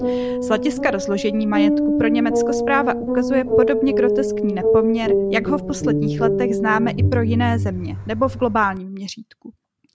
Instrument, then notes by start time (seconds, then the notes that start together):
tuba
0.00 B3
0.76 C#4
1.52 D4
2.29 A#3
3.06 B3
3.48 A3
3.86 G#3
4.60 A3
5.04 G3
5.44 F#3
5.80 D3
6.18 G3
6.97 G2